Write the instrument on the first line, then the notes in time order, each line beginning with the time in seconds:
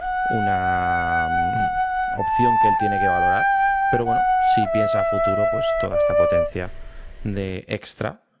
flute
0.00 F#5
2.17 A5
2.78 G5
4.03 F#5
4.64 E5
5.90 D5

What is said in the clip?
una mm, opción que él tiene que valorar. Pero bueno, si piensa a futuro, pues toda esta potencia de extra